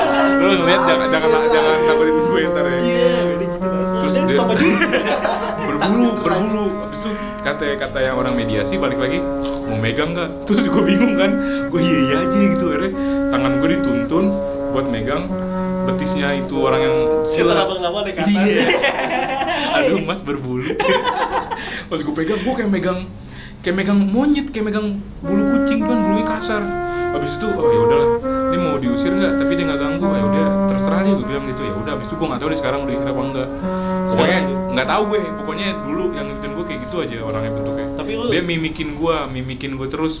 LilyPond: \new Staff \with { instrumentName = "bassoon" } { \time 4/4 \tempo 4 = 50 cis'8 c'8 ais4 f4 fis4 | gis2~ gis8. cis4~ cis16~ | cis8. cis'4 c'4 cis'4 cis16~ | cis8. fis4 dis4 gis4~ gis16~ |
gis1~ | gis4 cis'8 dis'8 f'4 ais8 c'8 | cis'4 g4 gis4 cis4 | fis4 gis2 cis4 | }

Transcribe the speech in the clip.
lu ngeliat jangan jangan gitu, jangan gue ntar ya Iya, beda gitu bahasa. Terus dia- stop aja. berbulu berbulu abis itu kata kata yang orang mediasi balik lagi mau megang nggak terus gue bingung kan gue iya iya aja gitu akhirnya tangan gue dituntun buat megang betisnya itu orang yang Setelah abang-abang naik ke atas. Iya. aduh mas berbulu pas gue pegang gue kayak megang kayak megang monyet kayak megang bulu kucing cuman bulunya kasar. Habis itu oh ya udahlah. Ini mau diusir nggak? Tapi dia nggak ganggu. Oh ya udah terserah dia gue bilang gitu. Ya udah habis itu gue nggak tahu deh sekarang udah diusir apa enggak. Pokoknya nggak tahu gue. Pokoknya dulu yang ngikutin gue kayak gitu aja orangnya bentuknya. Tapi lu- dia mimikin gue mimikin gue terus.